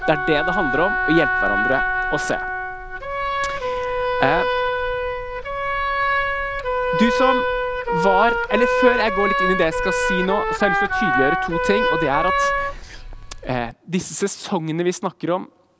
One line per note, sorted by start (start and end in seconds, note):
0.00 3.01 F#4
3.01 3.60 C#5
3.60 5.42 B4
5.44 6.63 C#5
6.63 7.84 B4
7.86 8.46 A#4
8.48 9.05 B4
9.05 9.66 C#5
9.70 10.28 B4
10.28 10.58 A4
10.58 10.88 G4
10.88 11.49 F#4
11.51 12.11 B4
12.11 12.71 C#5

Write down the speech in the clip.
Det er det det handler om, å hjelpe hverandre å se. Eh, du som var Eller før jeg går litt inn i det jeg skal si nå, så har jeg lyst til å tydeliggjøre to ting. og det er at eh, Disse sesongene vi snakker om,